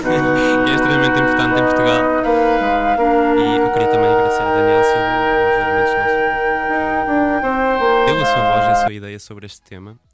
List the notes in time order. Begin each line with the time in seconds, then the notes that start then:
0.00 B2 D#4 F#4 B4
1.48 B3 D#5
2.23 A#3 B4 F5
2.60 G#3
2.96 A#3 D4 A#4
3.38 F#5
3.71 D#3 D#4
4.44 G5
6.68 D#4
7.06 D4
7.42 C4 C5
7.79 A#3
8.16 G#3 F5